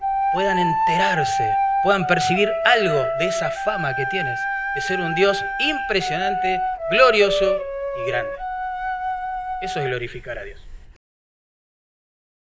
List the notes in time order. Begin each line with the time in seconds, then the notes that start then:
0.00 G5
0.36 A5
1.14 G5
1.98 F#5
2.36 E5
3.54 G5
5.97 F#5
6.77 E5
7.19 D5
7.59 C#5
8.36 F#5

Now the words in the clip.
puedan enterarse, puedan percibir algo de esa fama que tienes, de ser un Dios impresionante, glorioso y grande. Eso es glorificar a Dios.